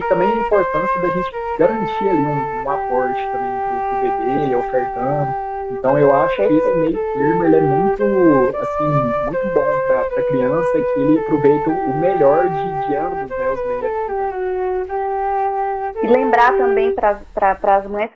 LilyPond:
\new Staff \with { instrumentName = "flute" } { \time 4/4 \tempo 4 = 113 ais'4 c''4. ais'8 a'4~ | a'4 g'2.~ | g'2. c''4 | b'4 a'4 g'4 c''4 |
d''4. c''4. b'4~ | b'4 a'4 g'2~ | g'4 c''8 b'8 a'8 g'8 fis'4 | g'2 a'4 g'4 | }